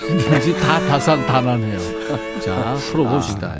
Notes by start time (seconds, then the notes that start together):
0.00 A3 E4 A4 C#5
0.48 F#3 F#4 D5
0.97 G#3 E4 B4 E5
1.34 D5
1.44 A3 A4 C#5
2.80 A2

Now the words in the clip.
애든지 다 다사다난해요. 자 풀어봅시다.